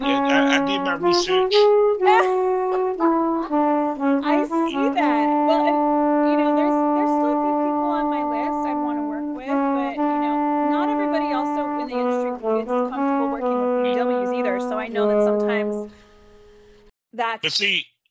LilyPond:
\new Staff \with { instrumentName = "saxophone" } { \time 4/4 \tempo 4 = 121 cis'2 f'8 fis'8 gis'4 | fis'2 e'4 d'4 | cis'8 d'8 e'8 cis'8 d'2~ | d'1~ |
d'2. cis'4 | d'1 | b4 a8 b8 cis'4 b4~ | b2 gis2 | }